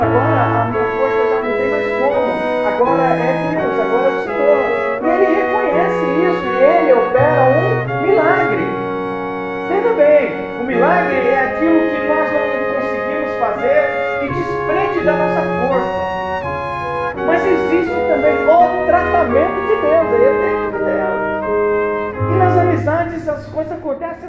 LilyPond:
<<
  \new Staff \with { instrumentName = "trumpet" } { \time 4/4 \tempo 4 = 84 a'4 cis''4 e''4 fis''4 | gis''4 fis''4 e''4 dis''4 | cis''2 dis''4 f''4 | fis''2. gis''4 |
dis''2. f''4 | cis''4 gis''4 ais''4 gis''4 | fis''4 f''4 dis''4 cis''4 | c''4 ais'4 c''4 gis'4 | }
  \new Staff \with { instrumentName = "horn" } { \time 4/4 e'4 a'4 b'2~ | b'4 ais'4 b'8 cis''8 dis''8 b'8~ | b'4 ais'4 b'8 ais'8 gis'4 | ais'2. cis''4 |
c''2. cis''4 | gis'4 cis''2~ cis''8 b'8 | ais'4 gis'4 fis'8 gis'8 ais'4 | dis'2 gis'4 dis'4 | }
  \new Staff \with { instrumentName = "trombone" } { \time 4/4 cis'4 e'2 dis'4 | e'8 dis'8 cis'4 gis'4 fis'4 | gis'4 fis'2 cis'4~ | cis'2. gis'4~ |
gis'1 | f'4 gis'4 fis'4 f'4 | cis'4 b8 cis'8 dis'8 f'8 g'4 | gis'4 dis'2 c'4 | }
  \new Staff \with { instrumentName = "tuba" } { \time 4/4 a,4 a4 gis4 b4 | e4 fis4 gis8 ais8 b4 | f4 fis4 b,4 cis4 | fis2. f8 fis8 |
gis2. cis'4 | cis4 f4 fis4 cis4 | fis4 gis8 ais8 b4 ais4 | gis4 g4 gis4 gis,4 | }
>>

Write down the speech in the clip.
agora a minha força já não tem mais como, agora é Deus, agora é o Senhor. E ele reconhece isso e ele opera um milagre. Entenda bem, o milagre é aquilo que nós não conseguimos fazer, que desprende da nossa força. Mas existe também o tratamento de Deus, aí é tempo de Deus. E nas amizades as coisas acontecem